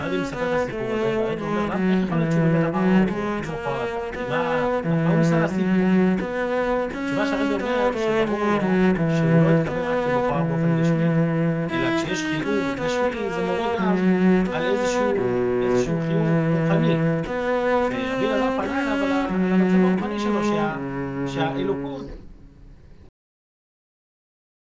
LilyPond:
\new Staff \with { instrumentName = "cello" } { \time 4/4 \tempo 4 = 87 cis'8 b8 a4 gis8 fis8 e4 | fis8 gis8 ais4 b4 e4 | fis4 b4 cis'4 b8 a8 | gis8 fis8 e4 b4 e4~ |
e4 e'8 dis'8 cis'8 b8 ais4 | fis4 b4 b,4 e4~ | e4 b4 c'4 cis'4 | fis4 gis4 cis2 | }